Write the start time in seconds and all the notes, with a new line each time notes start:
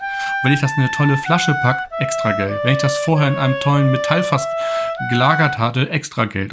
0.00 G5
0.62 A5
1.24 F#5
1.90 E5
2.47 D5
3.12 C#5
3.72 D5
4.34 E5
4.96 F#5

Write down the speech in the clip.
Und wenn ich das in eine tolle Flasche pack, extra Geld. Wenn ich das vorher in einem tollen Metallfass gelagert hatte, extra Geld.